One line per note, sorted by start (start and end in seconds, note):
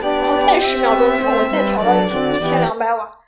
0.00 0.60 B3
0.00 0.60 D4
0.00 1.20 G4
0.00 0.61 D5
0.60 0.89 C4
0.60 1.80 C4
0.60 1.78 E5
0.89 1.19 B3
1.20 1.50 A3
1.20 1.50 C5
1.50 1.80 G3
1.50 1.80 B4
1.78 2.10 F#3
1.78 2.10 D4
1.78 2.09 A4
1.78 2.68 D5
2.09 2.40 D3
2.09 2.38 C4
2.09 2.39 F#4
2.38 2.70 E3
2.38 2.68 B3
2.38 2.70 G4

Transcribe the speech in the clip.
然后再十秒钟之后，我再调到一千一千两百瓦，